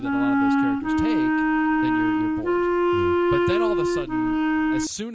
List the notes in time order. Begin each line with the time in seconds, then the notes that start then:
0.00 C#4
0.81 D#4
2.43 F4
4.05 D#4